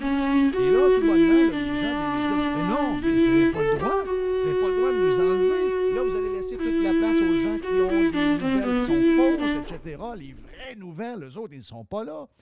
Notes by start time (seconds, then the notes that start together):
0.00 C#4
0.53 F#4
1.01 E4
1.51 D4
3.02 E4
3.54 A4
3.80 G4
4.05 F#4
6.59 E4
7.63 F#4
7.89 E4
8.13 D4
8.39 C4
8.63 B3
8.88 E4
9.38 D4